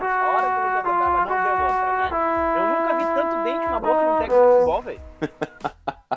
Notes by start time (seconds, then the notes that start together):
0.00 F#4
0.85 F4
1.28 F#4
2.11 E4
3.84 D#4
4.27 B3